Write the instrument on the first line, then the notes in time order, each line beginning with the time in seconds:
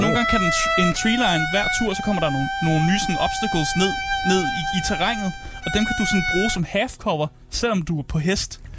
violin
0.00 E5
0.95 F#5
1.90 G5
5.62 F#5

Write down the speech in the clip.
nogle gange kan den en tree line hver tur, så kommer der nogle, nogle nye sådan, obstacles ned, ned i, i terrænet, og dem kan du sådan bruge som half cover, selvom du er på hest.